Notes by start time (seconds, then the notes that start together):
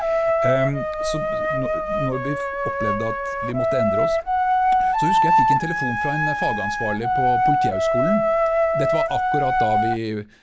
0.00 E5
0.72 D#5
2.11 C#5
3.52 E5
4.23 F#5
4.92 A5
5.58 G#5
7.01 F#5
7.70 E5
9.07 F#5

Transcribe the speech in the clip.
Um, så når vi opplevde at vi måtte endre oss, så husker jeg fikk en telefon fra en fagansvarlig på Politihøgskolen dette var akkurat da vi